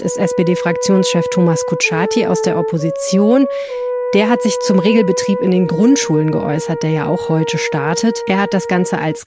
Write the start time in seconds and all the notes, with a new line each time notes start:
0.00 B4
1.83 A4
2.76 C#5
3.68 B4
5.53 A#4